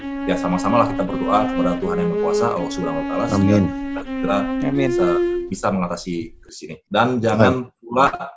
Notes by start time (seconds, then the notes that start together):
0.00 C#4
1.08 C4
1.82 G#3
2.58 C#4
4.04 C4
4.74 F4